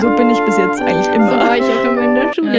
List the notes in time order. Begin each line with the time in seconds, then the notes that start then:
0.00 D4 F4 A4 F5
0.76 B3 D4 G4 G5
1.18 F5
1.57 C4 E5
1.95 B3 D4 D5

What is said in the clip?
so bin ich bis jetzt eigentlich So immer. war ich auch immer in der Schule.